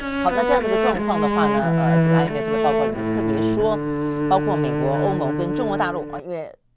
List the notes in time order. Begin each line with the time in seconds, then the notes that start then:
0.00 C#4
0.29 B3
0.61 A3
0.97 G#3
1.62 E3
2.28 A3
2.93 A2
3.58 D3